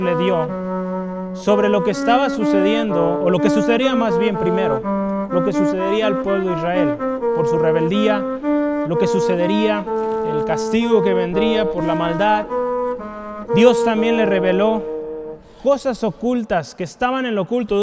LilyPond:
\new Staff \with { instrumentName = "bassoon" } { \time 4/4 \tempo 4 = 125 b4 fis2 b4 | cis'4 d'4 d4 d'4 | c'8 ais8 a4 g4 c'8 d'8 | e'8 c'8 f'8 e'8 d'8 c'8 ais4~ |
ais8 c'4 d'4 ais4 dis'8~ | dis'8 a2 ais4 dis8~ | dis8 dis'4. b4 gis4 | ais4 dis2. | }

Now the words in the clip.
le dio sobre lo que estaba sucediendo, o lo que sucedería más bien primero, lo que sucedería al pueblo de Israel por su rebeldía, lo que sucedería, el castigo que vendría por la maldad. Dios también le reveló cosas ocultas que estaban en lo oculto.